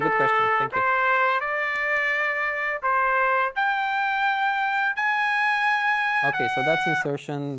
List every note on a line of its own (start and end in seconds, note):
0.00 0.71 A4
0.72 1.40 C5
1.40 2.81 D5
2.82 3.53 C5
3.55 4.96 G5
4.96 6.33 G#5
6.33 7.03 F#5